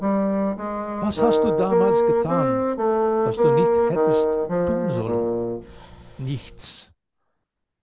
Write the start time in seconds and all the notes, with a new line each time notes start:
0.00 G3
0.56 G#3
1.15 D#3
1.68 A#3
2.28 C4
2.76 A3
3.36 A#3
3.93 D#3
4.48 F3
5.03 A#2